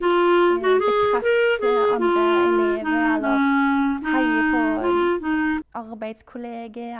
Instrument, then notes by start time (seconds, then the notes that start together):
clarinet
0.00 F4
0.60 F#4
0.79 G#4
1.21 A#4
1.59 G#4
1.98 F4
2.81 D#4
3.19 C#4
4.01 D#4
4.79 F4
5.19 D#4